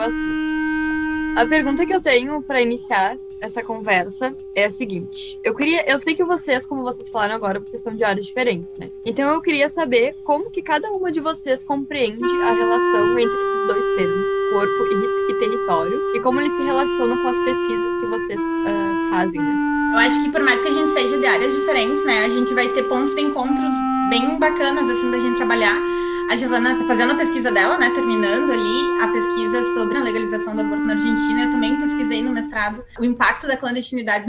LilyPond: \new Staff \with { instrumentName = "clarinet" } { \time 4/4 \tempo 4 = 59 dis'2 g'2~ | g'1~ | g'1 | f'4 g'2. |
f'2 e'4 d'4 | g'2. c'4 | f'2 e'4 f'4~ | f'2 d'2 | }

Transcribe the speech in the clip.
assunto. A pergunta que eu tenho para iniciar essa conversa é a seguinte. Eu queria, eu sei que vocês, como vocês falaram agora, vocês são de áreas diferentes, né? Então eu queria saber como que cada uma de vocês compreende a relação entre esses dois termos, corpo e, e território, e como eles se relacionam com as pesquisas que vocês uh, fazem, né? Eu acho que por mais que a gente seja de áreas diferentes, né, a gente vai ter pontos de encontros bem bacanas assim da gente trabalhar. A Giovana está fazendo a pesquisa dela, né? Terminando ali a pesquisa sobre a legalização do aborto na Argentina. Eu também pesquisei no mestrado o impacto da clandestinidade